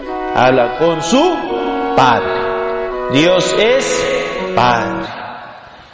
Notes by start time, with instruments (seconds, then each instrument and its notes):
0.00 bassoon D#4, clarinet F#4, oboe B4, flute F#5
0.73 bassoon E4, clarinet E4, flute G#5
1.46 bassoon A#3, clarinet C#4, oboe C#5, flute F#5
2.18 clarinet F#4, flute E5
2.88 bassoon B3, oboe B4, flute D#5
3.61 clarinet G#4, flute C#5
3.67 bassoon E3
4.34 bassoon F#3, clarinet F#4, oboe A#4
4.73 clarinet E4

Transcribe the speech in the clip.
Habla con su Padre. Dios es Padre.